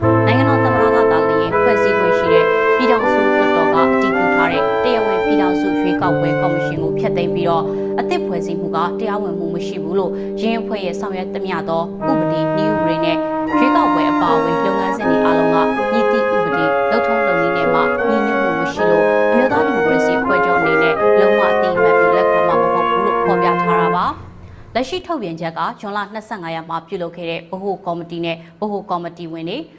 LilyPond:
<<
  \new Staff \with { instrumentName = "trumpet" } { \time 4/4 \tempo 4 = 80 a'2 b'4 c''4 | d''4 e''8 f''8 g''2 | fis''4 g''2.~ | g''1~ |
g''2 ais''2 | gis''2 f''2 | fis''4 gis''4 fis''4 f''4 | dis''4 f''8 dis''8 cis''4 c''4 | }
  \new Staff \with { instrumentName = "horn" } { \time 4/4 e'2 b'4. a'8 | g'2 a'4. ais'8 | c''4 ais'2.~ | ais'1~ |
ais'1 | gis'4 c''4 cis''2~ | cis''4 c''4 ais'4 gis'8 ais'8 | c''2~ c''8 ais'4 a'8 | }
  \new Staff \with { instrumentName = "trombone" } { \time 4/4 c'2 e'2 | d'4 c'8 d'8 e'4 d'4~ | d'1~ | d'1 |
dis'2 f'4 cis'4 | dis'4 gis'2. | cis'4 dis'4 cis'8 dis'8 f'8 g'8 | gis'8 fis'8 f'2. | }
  \new Staff \with { instrumentName = "tuba" } { \time 4/4 a,4 a4 gis4 a4 | b4 c'4 cis'4 d'4 | d4 g2.~ | g1 |
dis4 dis'4 d'4 ais4 | c'4 gis4 cis'4. b8 | ais4 gis4 ais8 c'8 cis'4 | gis4 a4 ais4 f4 | }
>>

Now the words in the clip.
နိုင်ငံတော်သမ္မတကသာလျင်ဖွဲ့စည်းခွင့်ရှိတဲ့ပြည်ထောင်စုလွှတ်တော်ကအတည်ပြုထားတဲ့တရားဝင်ပြည်ထောင်စုရွေးကောက်ပွဲကော်မရှင်ကိုဖျက်သိမ်းပြီးတော့အသစ်ဖွဲ့စည်းမှုကတရားဝင်မှုမရှိဘူးလို့ရင်းအဖွဲ့ရဲ့ဆောင်ရွက်သမျှသောဥပဒေနည်းဥပဒေနဲ့ရွေးကောက်ပွဲအပါအဝင်လုပ်ငန်းစဉ်တွေအလုံးကညီတိဥပဒေလှုပ်ထုံးလုပ်နည်းနဲ့မှညီညွတ်မှုမရှိလို့အမျိုးသားဒီမိုကရေစီအဖွဲ့ချုပ်အနေနဲ့လုံးဝအတိအမှတ်ပြုလက်ခံမှာမဟုတ်ဘူးလို့ဖော်ပြထားတာပါ လက်ရှိထုတ်ပြန်ချက်ကဇွန်လ25ရက်မှာပြုလုပ်ခဲ့တဲ့ဗဟိုကော်မတီနဲ့ဗဟိုကော်မတီဝင်တွေ